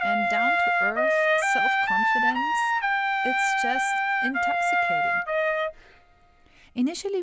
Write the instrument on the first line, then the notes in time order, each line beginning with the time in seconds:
trumpet
0.00 F5
0.95 D#5
1.41 G5
1.86 A5
2.34 A#5
2.81 G5
4.34 F5
5.26 D#5